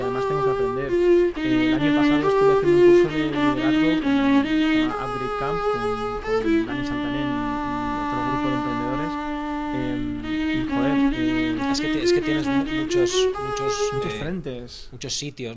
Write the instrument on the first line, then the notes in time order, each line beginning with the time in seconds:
viola
0.00 G4
0.88 F4
1.36 D#4
1.79 D4
2.22 G4
2.63 F4
3.09 D#4
3.34 D4
3.56 D#4
4.02 C#4
4.44 D#4
4.89 G#4
6.23 A4
6.44 E4
6.68 D4
10.23 D#4
10.68 C#4
11.12 D#4
11.57 C#4
11.78 D#4
12.01 F4
12.21 D#4
12.43 C#4
12.66 D#4
12.89 F4
13.10 F#4
13.34 G#4